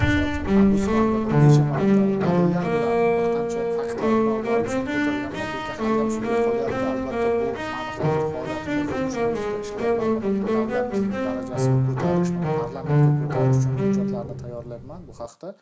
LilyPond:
\new Staff \with { instrumentName = "double bass" } { \time 4/4 \tempo 4 = 135 d'4 g4 a4 d4 | g4 f4 ais2~ | ais4 a4 ais8 c'8 d'4 | dis'4 a4 ais4 c'4 |
ais4 dis'4 dis4 dis'8 d'8 | c'8 ais8 gis4 ais8 a8 g8 a8 | b8 g8 c'4 c4 f4 | dis4 d4 c4 g4 | }